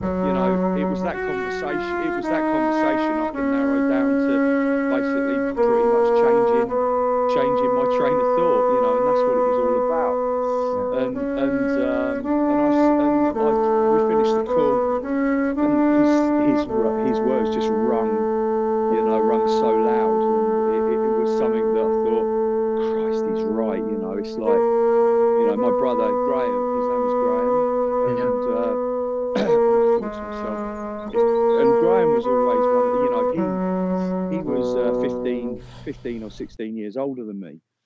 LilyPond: \new Staff \with { instrumentName = "bassoon" } { \time 4/4 \tempo 4 = 54 fis4 fis'8 f'8 dis'4 cis'4~ | cis'4 ais4 b2~ | b2 cis'4 d'4 | a4 b8 cis'8 d'4 a4~ |
a1~ | a2 ais4 b4~ | b2~ b8 ais8 gis4 | ais4 b4 fis4 b,4 | }